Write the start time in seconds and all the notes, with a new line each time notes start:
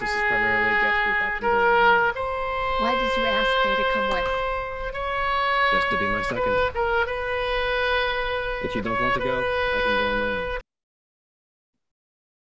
0.00 G#4
1.41 A#4
2.15 C5
4.93 C#5
6.35 B4
6.74 A#4
7.06 B4
8.84 C#5
9.19 B4